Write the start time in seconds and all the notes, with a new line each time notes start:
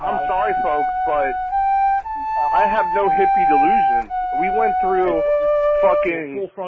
0.00 F#5
1.50 G5
2.03 A5
3.01 G5
4.07 F#5
5.05 D5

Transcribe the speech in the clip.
I'm sorry, folks, but I have no hippie delusions. We went through fucking.